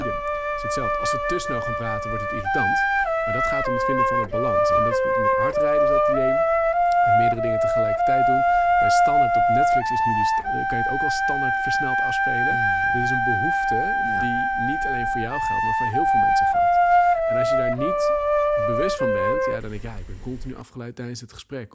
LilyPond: \new Staff \with { instrumentName = "flute" } { \time 4/4 \tempo 4 = 98 d''1 | g''4 e''4 c''4 d''4 | c''4 d''4 e''4 f''4 | e''4 f''2. |
a''4 g''2.~ | g''1~ | g''4 a''4 g''4 f''4 | e''4 d''2 c''4 | }